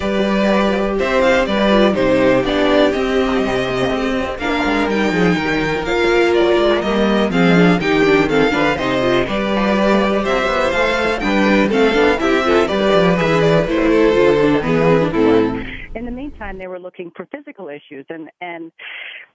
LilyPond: <<
  \new Staff \with { instrumentName = "violin" } { \time 4/4 \tempo 4 = 123 d''2 e''8 f''8 d''4 | c''4 d''4 dis''2~ | dis''4 f''4 g''2 | f''4 d''4 dis''4 f''4 |
g''4 f''4 dis''4 d''4~ | d''4 e''4 f''4 g''4 | f''4 e''4 d''4 e''8 d''8 | c''2 b'4 a'4 | }
  \new Staff \with { instrumentName = "violin" } { \time 4/4 b'2 c''4 b'4 | g'1~ | g'4 ais'4. gis'8 ais'4~ | ais'2. gis'4 |
g'4 a'8 b'8 c''4 b'4~ | b'4 c''2 b'4 | a'4 g'8 a'8 b'2~ | b'8 a'4. gis'4 e'4 | }
  \new Staff \with { instrumentName = "viola" } { \time 4/4 g'2.~ g'8 f'8 | dis'4 d'4 c'2~ | c'4 d'4 dis'2 | f'2 ais4 c'8 d'8 |
dis'8 d'8 c'8 d'8 dis'8 f'8 g'4~ | g'2 a'4 d'4 | c'8 d'8 e'8 f'8 g'4 gis'4 | e'4 f'8 d'8 b8 c'16 d'16 c'4 | }
  \new Staff \with { instrumentName = "cello" } { \time 4/4 g2 c'4 g4 | c4 b4 c'4 c4 | c'4 ais8 gis8 g8 f8 dis4 | ais4. gis8 g4 f4 |
dis4. d8 c4 g4~ | g4 c'8 b8 a4 g4 | a8 b8 c'4 g8 f8 e4 | a4 d4 e4 a,4 | }
>>